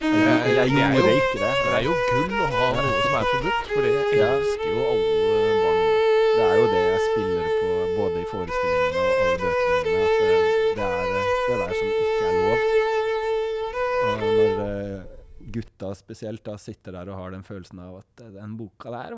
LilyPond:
\new Staff \with { instrumentName = "violin" } { \time 4/4 \tempo 4 = 131 dis'4 gis'8 ais'8 c''4 cis''4 | b'4 ais'8 b'8 cis''4 b'8 ais'8 | gis'2 a'2~ | a'1~ |
a'2~ a'8 b'4 c''8~ | c''8 b'4 a'2 b'8~ | b'4. a'2~ a'8~ | a'2 b'4 a'4 | }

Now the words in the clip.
Jeg, jeg, er- gjo- det gjorde jo- ikke det. Det er jo gull å ha noe som er forbudt, for det elsker jo alle barn og ungdom. Det er jo det jeg spiller på både i forestillingene og alle bøkene mine, at det, det er eh, det der som ikke er lov. Og når eh, gutta spesielt da sitter der og har den følelsen av at eh, den boka der,